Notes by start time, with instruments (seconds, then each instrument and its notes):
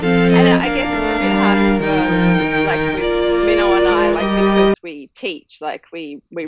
0.00 cello F3, viola C4, violin A4 F5
0.29 violin D#5
0.62 cello A#3, viola D4, violin A#4 F5
0.94 cello A3
1.21 cello G3
1.79 cello D#3, viola D#4, violin G5
2.08 cello F3
2.41 cello D#3
2.98 cello A#3, viola F4, violin D5
3.89 cello G#3
4.16 cello G3, viola G4, violin D#5